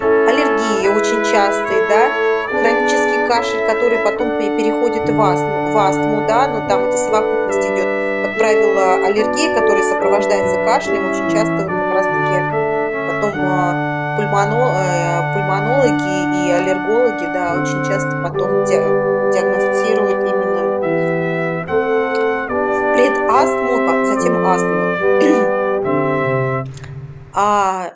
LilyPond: <<
  \new Staff \with { instrumentName = "trumpet" } { \time 4/4 \tempo 4 = 72 a'4 b'4 cis''4 d''4 | e''4 fis''2.~ | fis''4 e''2 d''4 | e''2 d''4 e''4 |
fis''1~ | fis''2 d''2~ | d''4 e''4 fis''4 d''4 | e''4 d''2 e''4 | }
  \new Staff \with { instrumentName = "horn" } { \time 4/4 e'2 a'4 gis'4 | a'1 | b'2 a'8 g'8 fis'4 | b'4 e'4 fis'4 a'4~ |
a'1~ | a'2 g'2~ | g'2 a'4 g'4~ | g'4 a'4 g'2 | }
  \new Staff \with { instrumentName = "trombone" } { \time 4/4 cis'4 e'2 d'4 | e'4 d'2.~ | d'2 cis'4 d'4~ | d'4 cis'4 d'4. cis'8 |
d'1~ | d'4 c'4 b2~ | b2 c'4 d'4 | c'2 b4 c'4 | }
  \new Staff \with { instrumentName = "tuba" } { \time 4/4 a4 gis4 a4 b4 | cis'4 d'4 d4 d'8 cis'8 | b8 a8 g4 a4 b8 a8 | g8 fis8 g8 e8 fis8 d8 a4 |
d2. d'4~ | d'4 d4 g2~ | g4 e4 a4 b4 | c'4 f4 g4 d8 c8 | }
>>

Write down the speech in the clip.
аллергии очень частые, да, хронический кашель, который потом переходит в астму, в астму, да, но там это совокупность идет, как правило, аллергия, которая сопровождается кашлем, очень часто вот как раз-таки потом а, пульмоно, э, пульмонологи и аллергологи, да, очень часто потом диагностируют именно предастму, затем астму. а